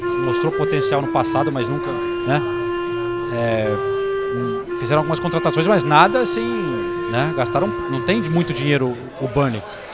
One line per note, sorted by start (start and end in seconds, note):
0.00 0.50 F4
0.50 1.01 G4
1.01 1.53 E4
1.56 3.61 F4
3.61 4.65 G4
4.66 8.78 F4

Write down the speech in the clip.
mostrou potencial no passado, mas nunca, né? É, hum, fizeram algumas contratações, mas nada assim, né? Gastaram, não tem muito dinheiro o Burnley.